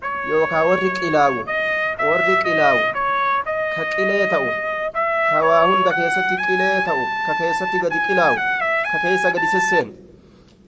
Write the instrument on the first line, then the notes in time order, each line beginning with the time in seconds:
trumpet
0.02 C#5
1.46 D#5
1.98 E5
2.44 D#5
2.94 C#5
3.45 D#5
4.94 E5
5.41 C#5
5.90 F#5
6.38 G#5
6.87 A5
7.89 G#5
8.37 F#5
8.61 E5
8.84 G#5
9.36 A5